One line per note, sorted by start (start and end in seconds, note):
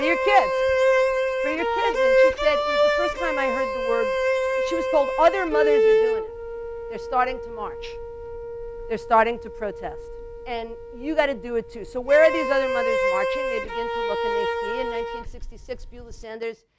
0.00 1.56 C5
1.57 1.94 A#4
1.94 2.33 C5
2.37 3.15 D5
3.16 5.49 C5
5.49 6.26 A4
6.26 12.09 A#4
12.09 13.65 C5
13.68 15.23 A#4